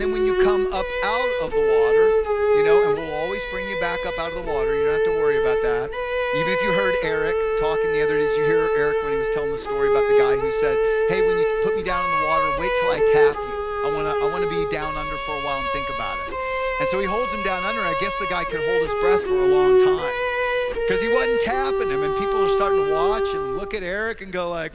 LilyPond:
\new Staff \with { instrumentName = "viola" } { \time 4/4 \tempo 4 = 81 fis'4 b'4 a'4 gis'4 | b'2 a'2 | b'4. a'2~ a'8~ | a'4 gis'4 a'2 |
cis''4 b'8 a'8 gis'2 | cis''2 c''4 cis''4~ | cis''4 ais'8 gis'8 fis'4 b'4 | ais'4 g'2. | }